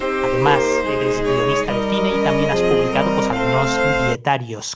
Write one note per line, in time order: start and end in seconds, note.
0.00 0.39 C4
0.00 2.07 D#4
0.00 0.82 G4
0.00 1.23 C5
0.43 0.83 A#3
0.83 1.66 G#3
0.83 1.67 G#4
1.24 1.66 C#5
1.66 2.49 G3
1.66 2.50 A#4
1.66 3.32 D#5
2.10 2.51 C#4
2.50 2.91 F3
2.50 4.15 C4
2.50 2.90 G#4
2.90 3.33 G3
2.90 3.32 A#4
3.32 4.15 A3
3.32 4.15 C5
3.32 4.15 F5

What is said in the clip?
Además, eres guionista de cine y también has publicado pues, algunos dietarios.